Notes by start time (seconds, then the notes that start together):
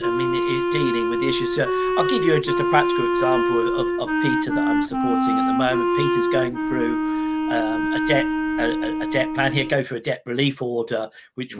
0.00 F4
1.62 F#4
2.44 F4
4.04 D#4
4.46 D4
4.89 C4
5.68 F4
6.51 D#4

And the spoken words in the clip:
I mean, it is dealing with the issues. So I'll give you just a practical example of, of, of Peter that I'm supporting at the moment. Peter's going through um, a debt a, a, debt plan. He'll go for a debt relief order, which mm.